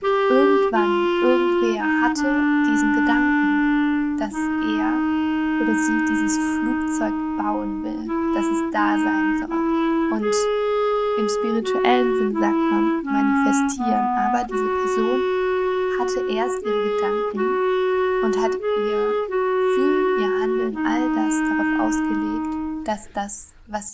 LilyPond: \new Staff \with { instrumentName = "clarinet" } { \time 4/4 \tempo 4 = 84 g'4 f'4. dis'8 d'4~ | d'2 dis'2~ | dis'2.~ dis'16 e'8.~ | e'16 dis'4 e'4 gis'4.~ gis'16~ |
gis'16 fis'4 e'4 cis'4 b8.~ | b16 fis'2. gis'8.~ | gis'16 fis'4.~ fis'16 gis'4 fis'4~ | fis'4 dis'2. | }